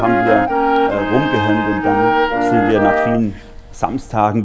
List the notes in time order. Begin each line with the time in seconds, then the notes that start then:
0.00 C#4 F4 G#4 F5
0.23 C4 D#4
0.46 A#3 C#4 A#4 G5
0.89 G#3 D#4 C5 G#5
1.82 A#3 A#4 G5
2.29 A#2 D4 F5
2.52 G#4
2.73 D#3 A#3 G4 D#5